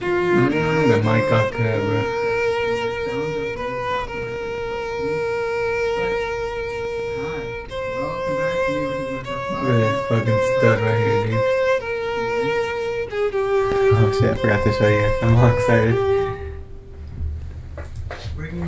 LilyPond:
\new Staff \with { instrumentName = "violin" } { \time 4/4 \tempo 4 = 117 f'4 ais'4 c''4 ais'4~ | ais'2. b'4 | ais'1~ | ais'2. c''4~ |
c''2 cis''2 | c''4 ais'4 c''4 ais'4~ | ais'4. gis'8 g'2 | c''2 b'4 g'4 | }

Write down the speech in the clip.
thinking about mm, the mic got cut, bro. I mean, it sounds okay without the mic like close to me. But hi, welcome back to me versus myself. Look at this fucking stud right here, dude. Ian. Oh shit! I forgot to show you guys. I'm all excited. Bringing